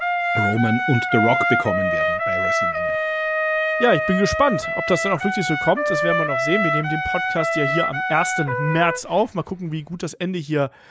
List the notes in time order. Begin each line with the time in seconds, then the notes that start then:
0.00 F5
0.56 F#5
1.10 F5
1.65 D#5
2.18 E5
2.72 D#5
4.61 E5
5.19 F#5
5.75 D5
6.28 E5
6.83 F#5
7.37 E5
7.92 F#5
8.47 B4